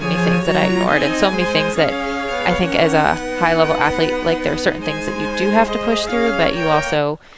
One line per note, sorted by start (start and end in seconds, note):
0.00 0.44 F3
0.00 0.42 G#4
0.00 0.86 C#5
0.00 0.44 G#5
0.42 0.87 F#3
0.42 0.64 F#4
0.42 0.88 A#5
0.69 0.87 F4
0.86 1.30 C4
0.86 1.30 D#4
0.86 1.30 D#5
0.86 1.75 G#5
1.30 1.73 G#3
1.30 2.61 G#4
1.30 1.74 C5
1.74 2.29 C#4
1.74 3.05 C#5
1.74 2.63 F5
2.29 2.61 B3
2.61 3.05 A#3
2.61 3.04 C#4
2.61 4.80 F#5
3.05 4.77 B3
3.05 5.65 D#4
3.05 4.79 B4
4.77 6.07 G#3
4.77 6.09 C5
4.77 5.66 G#5
5.65 6.51 G#4
5.65 6.07 D#5
6.07 6.53 C#4
6.07 6.96 C#5
6.07 6.50 F5
6.51 6.97 A#3
6.51 6.94 A#4
6.51 6.97 G5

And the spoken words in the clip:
many things that I ignored, and so many things that I think as a high level athlete, like there are certain things that you do have to push through, but you also